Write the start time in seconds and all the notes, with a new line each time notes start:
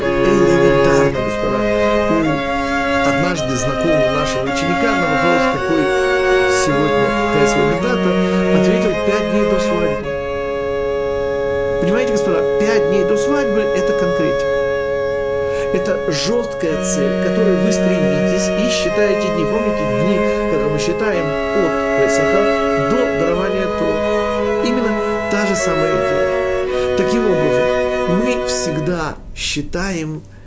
0.00 C#3 F4 G#4 C#5
1.12 G#3 G#4 C5 D#5
2.22 C#4 C#5 F5
3.34 C4 D#5
4.45 C#4 C#5 F5
5.03 C4
5.56 A#3 F#4 F#5
6.69 G#3 G#4 F5
7.77 F#3 A#4 D#5
8.91 G#3 G#4 C5
10.00 C#3 C#5 F5
16.66 F#3 A#4 D#5
18.88 G#3 G#4 C5
21.12 C#4 C#5 E5
23.33 G#3 B4 D#5
24.45 E5
25.56 A#3 F#4 C#5
26.66 B3 B4 D#5